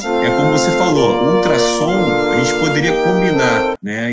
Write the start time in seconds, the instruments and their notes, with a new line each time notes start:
0.00 bassoon A3, horn C4, saxophone F4, violin F5
0.93 bassoon A#3, horn A#3, violin D5
1.87 bassoon D3, violin F5
2.81 bassoon D#3, saxophone G4, violin G5
3.29 horn C4, saxophone A4